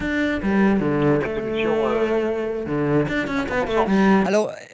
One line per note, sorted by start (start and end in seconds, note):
0.00 0.41 D4
0.42 0.80 G3
0.80 1.20 D3
1.23 2.66 A3
2.66 3.07 D3
3.08 3.27 D4
3.27 3.47 C#4
3.48 3.67 B3
3.67 3.87 A3
3.87 4.26 G3